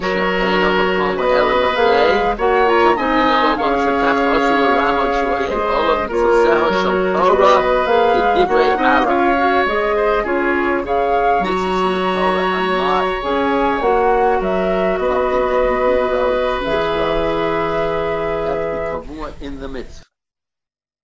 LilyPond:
<<
  \new Staff \with { instrumentName = "flute" } { \time 4/4 \tempo 4 = 101 cis''2 dis''4 f''4 | fis''8 ais''8 gis''4 f''2~ | f''4~ f''16 dis''4 cis''4.~ cis''16~ | cis''16 dis''4 f''4 fis''4 f''8.~ |
f''16 dis''4 cis''4 f''4 ais''8.~ | ais''2~ ais''16 gis''4 fis''8.~ | fis''16 e''4 dis''2~ dis''8. | e''1 | }
  \new Staff \with { instrumentName = "oboe" } { \time 4/4 ais'2 b'2 | cis''4 dis''4 cis''2~ | cis''4~ cis''16 c''4 ais'4.~ ais'16~ | ais'16 b'2 cis''8 dis''8 cis''8.~ |
cis''8. c''8 gis'4 cis''4.~ cis''16~ | cis''1~ | cis''16 ais'4 b'2~ b'8.~ | b'1 | }
  \new Staff \with { instrumentName = "clarinet" } { \time 4/4 fis'2. gis'4 | fis'8 f'8 dis'4 gis'2~ | gis'2~ gis'16 f'4 fis'8.~ | fis'4~ fis'16 gis'4 fis'8 dis'8 f'8 fis'16~ |
fis'16 gis'4 f'4 gis'4 fis'8.~ | fis'2~ fis'16 gis'4 fis'8.~ | fis'1 | gis'1 | }
  \new Staff \with { instrumentName = "bassoon" } { \time 4/4 fis2 b4 ais8 gis8 | ais4 c'4 cis'2~ | cis'4~ cis'16 gis4 ais4 fis8.~ | fis16 b4 ais8 gis8 ais8 c'8 cis'8.~ |
cis'16 gis4 cis'4 cis4 fis8.~ | fis2~ fis16 cis'4 ais8.~ | ais16 fis4 b2~ b8. | e1 | }
>>